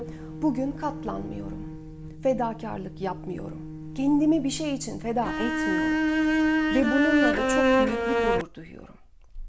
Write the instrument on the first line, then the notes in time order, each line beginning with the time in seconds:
cello
0.00 D#3
5.25 D#4
6.82 D4
7.36 C4
7.87 A#3